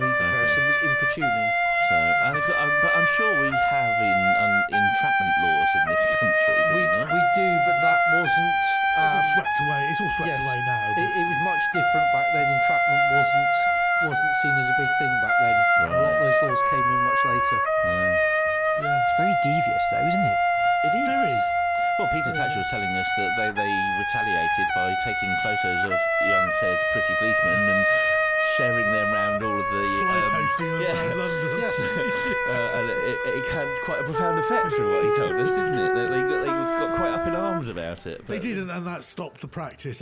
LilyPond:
\new Staff \with { instrumentName = "trumpet" } { \time 4/4 \tempo 4 = 51 d''4 f''4 d''4 f''4 | g''4 dis''4 f''4 g''4 | gis''2 f''2 | fis''4 f''8 dis''8 cis''4 dis''4 |
f''2. fis''4 | gis''4 fis''4 e''8 dis''4.~ | dis''4 cis''4 b'2~ | b'4 a'8 gis'8 fis'4 e'4 | }